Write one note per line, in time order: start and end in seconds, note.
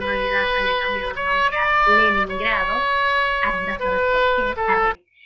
0.00 1.14 B4
1.15 1.51 C#5
1.51 2.26 D5
2.29 3.79 C#5
3.79 4.55 B4
4.56 4.94 A4